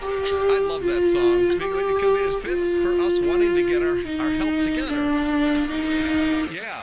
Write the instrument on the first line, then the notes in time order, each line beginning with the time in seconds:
viola
0.01 G4
0.81 F4
1.60 G4
2.45 F4
4.04 D#4
4.89 D4
5.69 D#4